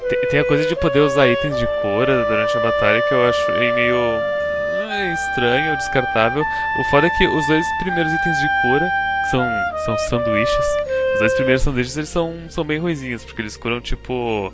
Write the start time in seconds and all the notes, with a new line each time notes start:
0.00 B4
0.75 C#5
1.50 D5
4.88 G5
6.38 A5
7.88 G5
9.36 F5
9.71 D#5
10.10 D5
10.85 C5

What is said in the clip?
Tem, tem, a coisa de poder usar itens de cura durante a batalha que eu acho meio eh, estranho, descartável. O foda é que os dois primeiros itens de cura que são, são sanduíches. Os dois primeiros sanduíches eles são, são bem ruizinhos, porque eles curam tipo.